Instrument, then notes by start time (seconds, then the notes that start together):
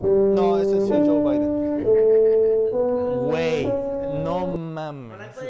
tuba
0.02 G3
0.90 D4
1.83 A3
2.72 B3
3.64 C#4